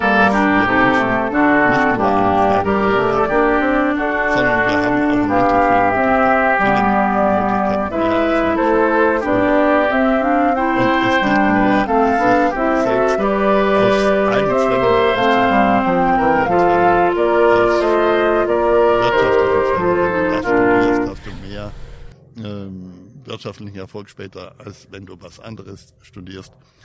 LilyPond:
<<
  \new Staff \with { instrumentName = "flute" } { \time 4/4 \tempo 4 = 91 ais'4 a'2 g'4 | d''2 a'2 | f''4 e''4 d''2 | e''4 c''4 d''4 e''8 f''8 |
g''2 f''4 e''4 | d''2 e''4 f''4 | g''4 f''4 d''4 dis''4 | d''4 c''2 ais'4 | }
  \new Staff \with { instrumentName = "oboe" } { \time 4/4 a'8 g'4. fis'4 d'4 | ais'8. a'16 g'4 fis'2 | g'1 | b'4 a'4 g'2 |
c''4. b'8 a'4 g'8 a'8 | b'2 c''2~ | c''8 ais'8 a'4 ais'4 c''4 | ais'2 a'4 f'4 | }
  \new Staff \with { instrumentName = "clarinet" } { \time 4/4 ais8 d'8 dis'8 a8 d'8 c'8 ais4 | g'4 d'2.~ | d'4 c'4 b2 | e'2 d'4 c'8 d'8 |
e'4 d'4 c'8 d'8 e'8 fis'8 | g'2. c'4~ | c'4 f'2.~ | f'4 g'4 f'8 dis'8 d'4 | }
  \new Staff \with { instrumentName = "bassoon" } { \time 4/4 g4 c4 d4 g,4 | g8 a8 ais8 c'8 d'2 | b4 c'4 g2 | gis4 a4 b4 c'4~ |
c'4 g4 a8 b8 c'4 | g2 c'8 ais8 a8 g8 | f8 e8 f4 ais4 a4 | ais4 dis4 f4 ais,4 | }
>>